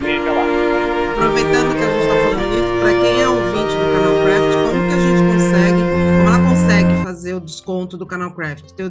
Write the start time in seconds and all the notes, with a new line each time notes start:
0.00 A#3 D4 F4 A#4
1.16 D#3 D#4 G4
1.76 A4 C5
2.35 A#2 F4 A#4 D5
3.53 D#3 G4 D#5
4.71 F3 F4 C5
5.90 F2 A4
6.48 D#4